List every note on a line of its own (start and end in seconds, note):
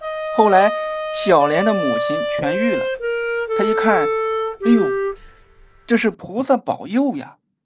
0.00 1.35 D#5
1.37 2.42 D5
2.42 2.96 C5
2.99 3.47 A#4
3.47 4.55 A4
4.60 5.14 G4